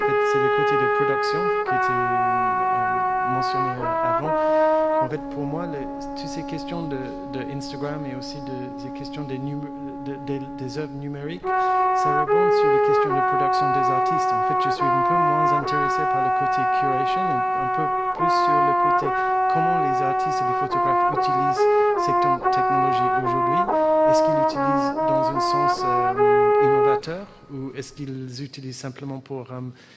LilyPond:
\new Staff \with { instrumentName = "trombone" } { \time 4/4 \tempo 4 = 71 gis'2 fis'2~ | fis'8 e'8 dis'4 cis'2~ | cis'1~ | cis'4. fis'4 gis'4 fis'8~ |
fis'4. f'4 fis'4.~ | fis'4. f'4 fis'4.~ | fis'8 f'8 fis'8 gis'8 f'8 fis'4 f'8 | dis'4 cis'8 dis'8 f'8 fis'8 gis'4 | }